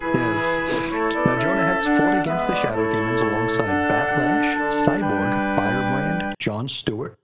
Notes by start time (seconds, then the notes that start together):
0.00 E3 E4 G#4 B4
0.89 A3 A4 C#5
1.13 B3 D5
1.34 C#4 E5
1.82 D4 F#5
2.25 G#3 B3 B4 E5
2.50 D5
2.72 A3 E4 A4 C#5
3.64 D4 F#5
4.54 D3 A5
4.99 G3 B4 G5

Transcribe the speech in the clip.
Yes. Now, Jonah Hex fought against the Shadow Demons alongside Bat Lash, Cyborg, Firebrand, John Stewart,